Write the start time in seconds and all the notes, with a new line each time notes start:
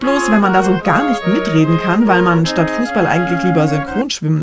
0.00 C#4 F4 G#4 C#5
0.19 C4
0.37 A#3 F#4 A#4 F#5
0.62 C5
0.78 G#3 G#4 C#5 F5
1.20 F#3 A#4 D#5
1.62 G#3 G#4 C5
1.99 A#3 F4 A#4 C#5
2.42 C4 D#4 G#4 D#5
2.84 C#4 F5
3.66 C#5
3.85 D#4 C5 F#5